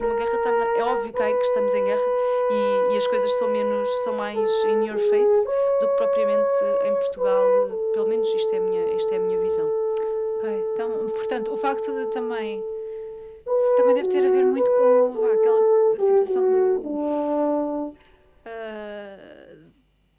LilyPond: \new Staff \with { instrumentName = "horn" } { \time 4/4 \tempo 4 = 107 ais'2 b'2~ | b'2.~ b'8. a'16~ | a'8. gis'4 cis''2~ cis''16~ | cis''8. b'4 a'2~ a'16~ |
a'1~ | a'1 | b'4 fis'4 b'4 a'4~ | a'8 g'8 fis'4 d'2 | }